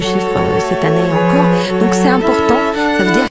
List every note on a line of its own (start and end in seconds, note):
0.00 0.28 F#3
0.00 1.10 F#4
0.00 1.10 A4
0.00 2.19 C#5
0.28 0.56 G#3
0.58 1.10 A3
1.10 1.64 F3
1.10 1.65 G#4
1.10 1.68 B4
1.64 2.19 F#3
1.64 2.19 F#4
1.64 3.28 A4
2.19 2.74 C#4
2.19 2.74 E4
2.19 2.74 E5
2.74 3.01 D4
2.74 3.28 D4
2.74 3.28 F#5
3.02 3.28 E4